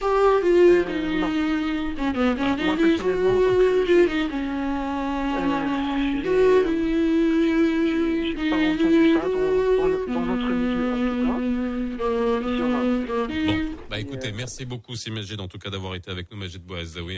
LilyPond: \new Staff \with { instrumentName = "viola" } { \time 4/4 \tempo 4 = 140 g'4 f'4 dis'2~ | dis'8 cis'8 b8 cis'8 dis'8 e'8 fis'4~ | fis'4 f'8 dis'8 cis'2~ | cis'2~ cis'8 fis'4 e'8~ |
e'2.~ e'8 dis'8~ | dis'8 e'4 fis'2 b8~ | b1 | ais4 b4. ais8 dis'4 | }